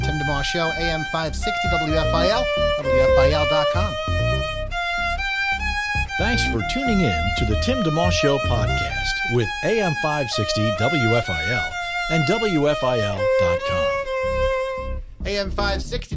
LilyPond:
\new Staff \with { instrumentName = "violin" } { \time 4/4 \tempo 4 = 128 g''2. f''4 | dis''4 d''4 c''4 d''4 | dis''2 f''4 g''4 | gis''4 g''4 f''2 |
dis''2~ dis''8 f''8 g''4 | gis''2 dis''4 f''4 | fis''4 f''2 dis''4 | c''4 cis''4 c''2 | }